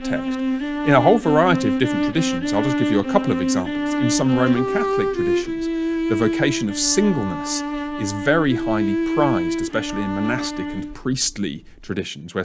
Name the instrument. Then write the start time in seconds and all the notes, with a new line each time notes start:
viola
0.00 C4
0.60 D4
1.22 C4
1.81 D4
2.13 C4
2.41 D4
3.03 C4
3.65 D4
4.24 C4
4.54 G4
5.14 F4
5.44 E4
6.66 D4
8.48 E4
9.71 D4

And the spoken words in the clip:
text. in a whole variety of different traditions. I'll just give you a couple of examples. In some Roman Catholic traditions, the vocation of singleness is very highly prized, especially in monastic and priestly traditions, where